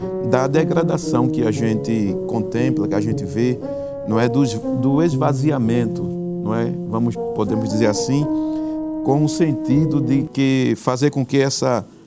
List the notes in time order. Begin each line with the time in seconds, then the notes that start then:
0.00 F#3
0.53 F3
1.02 D#3
1.55 C#3
2.06 F#3
2.54 D#3
3.09 C#3
3.61 C#4
4.11 A#3
4.62 C4
5.10 C3
5.64 F3
7.15 A#3
7.47 C4
7.69 D4
7.94 A#3
8.21 D#4
9.75 D#3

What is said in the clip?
da degradação que a gente contempla, que a gente vê, não é do, do esvaziamento, não é? Vamos podemos dizer assim, com o sentido de que fazer com que essa,